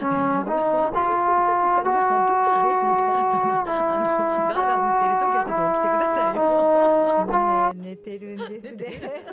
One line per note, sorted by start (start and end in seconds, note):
0.00 0.45 C#4
0.47 0.92 D#4
0.94 1.84 F4
1.84 3.66 F#4
3.66 4.55 E4
4.55 5.46 F#4
5.47 6.35 E4
6.35 7.26 D#4
7.31 7.71 F4